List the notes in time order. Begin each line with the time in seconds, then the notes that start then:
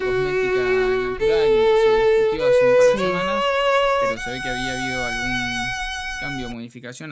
0.00 F#4
1.19 A4
2.38 B4
2.97 C#5
4.16 F#5